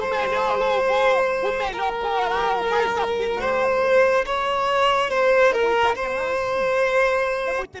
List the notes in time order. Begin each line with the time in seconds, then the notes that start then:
0.00 C5
1.72 A#4
3.40 C5
4.25 C#5
5.10 C5
5.52 A#4
5.95 C5